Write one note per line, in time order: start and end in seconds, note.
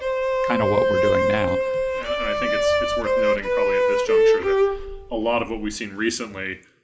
0.00 2.05 C5
2.05 3.04 D5
3.04 3.38 C5
3.43 4.07 B4
4.07 4.41 A4
4.43 4.77 G4